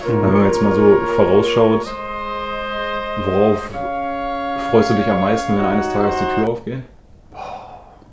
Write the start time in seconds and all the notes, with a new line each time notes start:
0.00 A#3 F4 A#4 C#5
1.84 G#3 G#4 C5 D#5
3.71 C#4 C#5 F5
5.55 D#4 F#4 F#5
6.00 C5